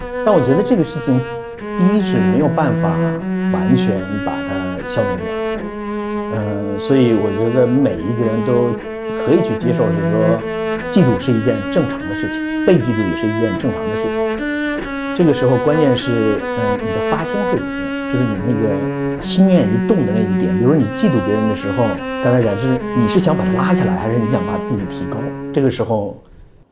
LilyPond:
\new Staff \with { instrumentName = "cello" } { \time 4/4 \tempo 4 = 75 b4 ais4 gis8 fis8 e4 | fis4 cis'4 b8 a8 gis4 | a2 gis4 a4 | e4 a8 b8 cis'4 dis'4 |
e'4 a4 d'8 cis'8 b4 | cis'8 b8 a8 b8 cis'4 cis4 | fis2 c'4 cis'8 c'8 | ais8 gis8 fis4 gis4 cis4 | }